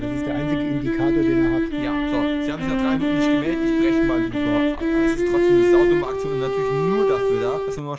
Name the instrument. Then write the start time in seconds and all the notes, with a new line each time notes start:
viola
0.00 D4
0.85 E4
1.71 D4
2.58 C4
3.00 D4
3.43 E4
4.32 D4
4.80 E4
5.17 F4
6.04 G4